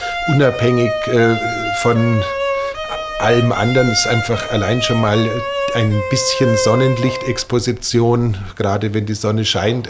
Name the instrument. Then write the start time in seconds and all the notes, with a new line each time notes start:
violin
0.00 F5
0.39 D#5
1.17 F5
1.95 C#5
2.74 D#5
3.52 F5
4.31 D#5
5.11 C#5
5.89 C5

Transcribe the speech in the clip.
unabhängig äh, von allem anderen ist einfach allein schon mal ein bisschen Sonnenlichtexposition, gerade wenn die Sonne scheint,